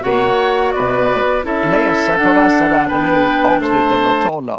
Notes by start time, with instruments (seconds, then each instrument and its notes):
0.00 bassoon A#3, clarinet F#4, oboe C#5, flute F#5
0.71 bassoon B3, oboe B4, flute D5
1.42 bassoon C#4, clarinet E4, oboe A4, flute E5
2.16 clarinet D4, bassoon D4, flute F#5
2.87 bassoon B3, oboe B4, flute G5
3.58 bassoon A3, oboe C5, flute A5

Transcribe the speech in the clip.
vi eh, läsa ett par verser där när vi nu avslutar med att tala